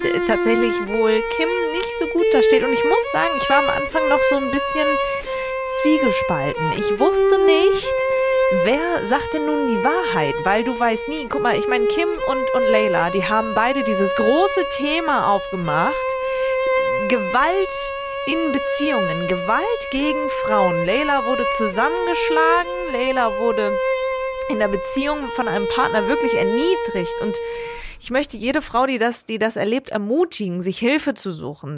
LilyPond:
\new Staff \with { instrumentName = "violin" } { \time 4/4 \tempo 4 = 69 f'4 ais'4. a'8 ais'8 cis''8~ | cis''8 c''8 cis''4 c''4. ais'16 gis'16 | g'4 c''4 ais'2~ | ais'4 gis'4 c''4 cis''4~ |
cis''2 c''2 | cis''2. c''4 | cis''4 ais'4 c''2~ | c''4 ais'2. | }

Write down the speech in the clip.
tatsächlich wohl Kim nicht so gut da steht. Und ich muss sagen, ich war am Anfang noch so ein bisschen zwiegespalten. Ich wusste nicht, wer sagt denn nun die Wahrheit, weil du weißt nie, guck mal, ich meine, Kim und, und Layla, die haben beide dieses große Thema aufgemacht, Gewalt in Beziehungen, Gewalt gegen Frauen. Layla wurde zusammengeschlagen, Layla wurde in der Beziehung von einem Partner wirklich erniedrigt. Und ich möchte jede Frau, die das, die das erlebt, ermutigen, sich Hilfe zu suchen.